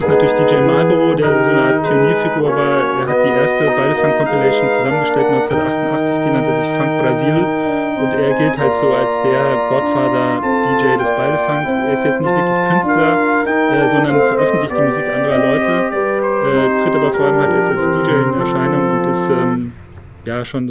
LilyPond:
<<
  \new Staff \with { instrumentName = "trumpet" } { \time 4/4 \tempo 4 = 98 gis'2 ais'4 b'4 | cis''4 dis''2 f''4~ | f''8 fis''8 g''2.~ | g''4. gis''8 ais''2~ |
ais''4 a''4 g''2 | a''4 f''4 g''4 f''8 dis''8 | d''4 dis''4 d''8 c''4. | ais'2 a'2 | }
  \new Staff \with { instrumentName = "horn" } { \time 4/4 dis'4 gis'4 g'4 gis'4 | fis'2. b'4 | ais'1~ | ais'4 c''4 d''2~ |
d''4 a'4 d''4 c''4~ | c''4 ais'2 c''4 | d''4. c''8 b'4 g'4~ | g'2 f'2 | }
  \new Staff \with { instrumentName = "trombone" } { \time 4/4 b2 dis'2 | cis'4 b4 dis'2 | d'4 dis'2.~ | dis'2 f'2~ |
f'2. e'4 | f'2 dis'8 d'8 c'4 | g'2. dis'4 | d'4 c'2. | }
  \new Staff \with { instrumentName = "tuba" } { \time 4/4 gis4 e4 dis4 gis4 | ais4 b4. ais8 gis4 | ais4 dis2. | dis'8 d'8 c'4 ais2 |
d'4 c'4 ais4 c'4 | f4 d'4 dis'4 a4 | b4 c'4 g4 c'4 | g8 f8 e8 c8 f2 | }
>>